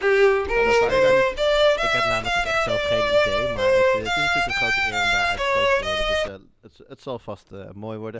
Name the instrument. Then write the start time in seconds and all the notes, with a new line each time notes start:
violin
0.01 G4
0.48 A#4
0.89 C5
1.37 D5
1.77 E5
2.24 F5
2.45 E5
2.68 D5
3.56 C5
4.05 F5
4.48 G5
4.92 F5
5.37 C#5
5.82 D#5